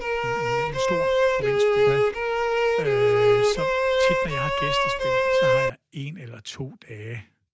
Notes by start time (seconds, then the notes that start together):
0.00 A#4
0.73 C5
1.41 G#4
2.13 A#4
2.84 G#4
3.56 C5
4.29 C#5
4.99 C5